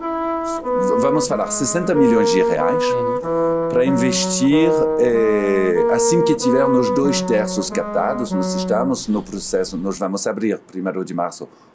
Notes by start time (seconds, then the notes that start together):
0.00 E4
0.62 B3
1.28 G#3
1.93 A#3
2.56 B3
3.22 E3
3.84 F#3
4.49 D#3
5.12 G#3
5.74 A#3
6.40 B3
7.02 F#3
7.69 G#3
8.29 F#3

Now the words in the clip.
vamos falar, 60 milhões de reais para investir eh, assim que tiver nos dois terços captados. Nós estamos no processo, nós vamos abrir, primeiro de março,